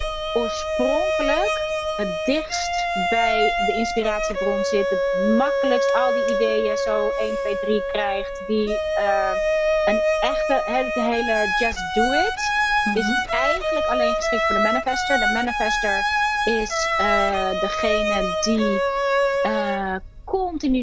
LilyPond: \new Staff \with { instrumentName = "violin" } { \time 4/4 \tempo 4 = 97 dis''1 | f''2~ f''8 dis''8 cis''4~ | cis''1~ | cis''2 dis''2~ |
dis''2 gis''4 fis''4 | gis''4 fis''8 e''8 dis''4 e''4 | fis''4 gis''2 e''4 | dis''2 cis''2 | }